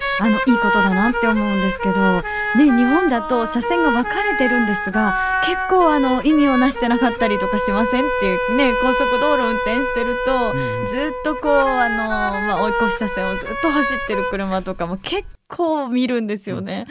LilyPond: \new Staff \with { instrumentName = "oboe" } { \time 4/4 \tempo 4 = 134 cis''8 c''8 ais'4 gis'8 ais'8 c''4 | ais'4 gis'4 g'4 dis'4 | ais'4 gis'2 fis'4~ | fis'4 b'4 cis''4 ais'4 |
b'1~ | b'1~ | b'4. ais'8 gis'4 fis'8 gis'8 | ais'4 b'4 cis''4. b'8 | }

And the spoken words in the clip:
あのいいことだなって思うんですけどね日本だと車線が分かれてるんですが結構あの意味をなしてなかったりとかしませんっていうね高速道路運転してると、うん、ずっとこうあの、まあ、追い越し車線をずっと走ってる車とかも結構見るんですよね。